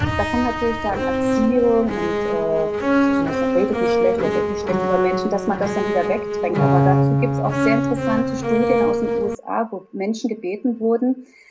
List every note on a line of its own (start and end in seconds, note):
0.00 0.93 D#4
0.94 1.88 C4
1.89 2.80 G#3
2.80 3.27 C#4
3.28 3.72 C4
3.72 4.19 A#3
4.21 4.68 G#3
4.70 5.64 F#3
5.64 6.56 G#3
6.56 7.50 C#3
7.50 7.96 C#4
7.96 8.42 C4
8.42 9.35 A#3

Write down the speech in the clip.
Da kommt natürlich dann Erziehung und äh, also man redet nicht schlecht oder denkt nicht schlecht über Menschen, dass man das dann wieder wegdrängt. Aber dazu gibt es auch sehr interessante Studien aus den USA, wo Menschen gebeten wurden,